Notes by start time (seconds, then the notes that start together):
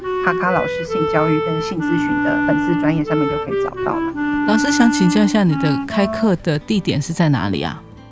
0.00 F#4
0.45 B4
0.88 A4
1.76 D4
3.04 A4
3.48 G4
3.74 F#4
3.90 E4
4.13 D4
5.46 C#4
5.87 A3